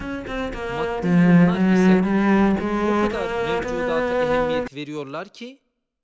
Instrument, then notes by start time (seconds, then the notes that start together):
cello
0.00 C#4
0.27 C4
0.53 A#3
1.03 F3
1.53 F#3
2.03 G3
2.60 G#3
3.11 A#3
3.63 B3